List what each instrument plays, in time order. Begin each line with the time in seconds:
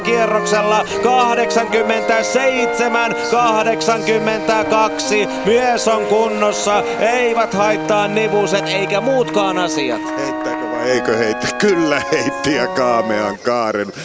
0.00 tuba F3, trombone F4, horn G#4, trumpet D5
0.88 tuba G3, trombone D#4, horn A#4, trumpet D#5
1.68 tuba G#3, horn C5, trumpet F5
2.53 tuba A#3, trombone D4, horn A#4
3.36 tuba D#3, trombone D#4, trumpet G5
4.20 tuba D#4
4.62 tuba D4
5.02 tuba C4, horn C5
5.45 tuba A#3
5.86 tuba G#3, trumpet F5
6.69 tuba A#3, trombone D4, horn A#4
7.51 tuba D#3, trombone D#4, trumpet G5
9.22 tuba D#4, trumpet A#5
10.01 trombone F#4, horn D#5
10.87 tuba B3, trumpet G#5
11.70 tuba C#4, trombone F4, horn C#5
12.51 tuba F#3, trombone F#4, trumpet A#5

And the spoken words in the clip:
kierroksella 87-82. Mies on kunnossa, eivät haittaa nivuset eikä muutkaan asiat. Heittääkö vai eikö heitä? Kyllä heitti ja kaamean kaaren.